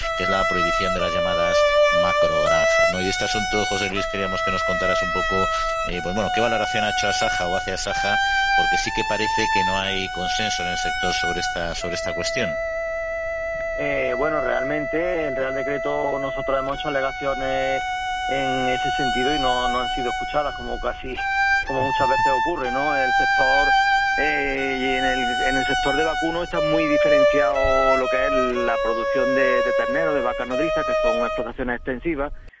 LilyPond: \new Staff \with { instrumentName = "violin" } { \time 4/4 \tempo 4 = 61 e''4 d''4. e''8 fis''4 | e''2 fis''2 | g''4 a''4 fis''2 | e''1~ |
e''4 fis''2.~ | fis''4. g''8 a''4 g''4~ | g''4 fis''2 d''4 | e''8 dis''8 cis''2 dis''4 | }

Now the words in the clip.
que es la prohibición de las llamadas macrogranjas. ¿no? Y este asunto, José Luis, queríamos que nos contaras un poco, eh, pues bueno, qué valoración ha hecho Asaja o hace Asaja, porque sí que parece que no hay consenso en el sector sobre esta, sobre esta cuestión. Eh, bueno, realmente el Real Decreto nosotros hemos hecho alegaciones en ese sentido y no, no han sido escuchadas como casi como muchas veces ocurre, ¿no? El sector eh, y en el, en el sector de vacuno está muy diferenciado lo que es la producción de, de ternero, de vaca nodriza, que son explotaciones extensivas,